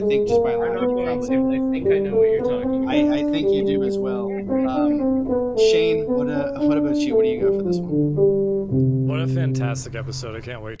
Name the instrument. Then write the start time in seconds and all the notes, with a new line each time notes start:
tuba
0.00 G#3
0.28 A#3
0.79 B3
1.28 C4
1.83 G3
2.11 A3
2.39 B3
2.62 C4
2.91 D4
3.41 G3
4.48 C4
4.74 D4
4.98 C4
5.28 B3
5.55 A3
6.07 B3
6.33 C#4
6.58 D4
7.10 A3
7.40 G3
7.64 F3
7.88 D3
8.16 G3
8.70 C3